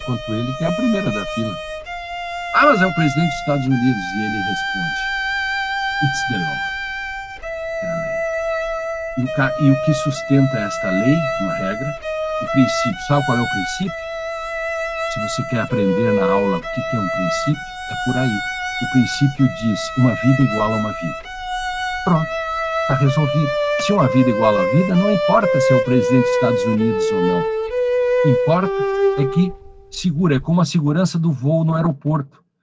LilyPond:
\new Staff \with { instrumentName = "violin" } { \time 4/4 \tempo 4 = 65 dis''2 f''2 | g''1 | e''2 dis''4 e''4~ | e''4 dis''8 e''8 fis''4 e''4~ |
e''4 b'4 e''4 fis''4~ | fis''4 e''2 fis''4 | e''4 d''4 c''4 d''8 c''8 | b'4 a'4 b'4 g'4 | }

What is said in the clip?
quanto ele, que é a primeira da fila. Ah, mas é o presidente dos Estados Unidos. E ele responde: It's the law. É a lei. E o, e o que sustenta esta lei, uma regra, o princípio. Sabe qual é o princípio? Se você quer aprender na aula o que é um princípio, é por aí o princípio diz uma vida igual a uma vida. Pronto, está resolvido. Se uma vida igual a vida, não importa se é o presidente dos Estados Unidos ou não. Importa é que segura, é como a segurança do voo no aeroporto.